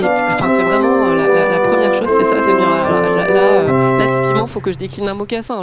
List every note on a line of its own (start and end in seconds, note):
0.00 0.42 B3
0.00 0.40 D4
0.00 0.41 D5
0.00 0.41 F5
0.40 1.21 C4
0.40 1.23 C4
0.40 1.61 G4
0.40 0.82 E5
0.82 2.04 D5
1.23 2.04 G3
1.23 2.06 B3
1.61 2.02 F4
2.04 2.43 A3
2.04 3.24 C4
2.04 2.85 E4
2.04 2.83 C5
2.43 2.84 G3
2.83 3.24 F3
2.83 3.24 A4
2.83 3.65 D5
3.24 3.65 G3
3.24 3.65 B3
3.24 4.46 G4
3.66 4.47 C3
3.66 4.48 C4
3.66 4.47 E5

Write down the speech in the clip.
enfin, c'est vraiment la, la, première chose, c'est ça, c'est de dire là, là, là, euh, là, typiquement, faut que je décline un mocassin.